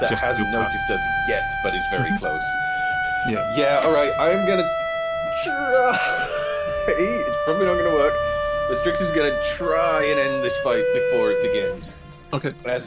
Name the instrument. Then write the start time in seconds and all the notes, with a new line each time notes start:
clarinet
0.00 G5
2.22 F#5
3.34 E5
5.45 F#5
6.29 D5
9.58 C#5
10.67 B4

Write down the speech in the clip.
that just hasn't noticed us yet, but is very close. Yeah. Yeah, all right. I'm gonna try. It's probably not gonna work, but Strix is gonna try and end this fight before it begins. Okay. As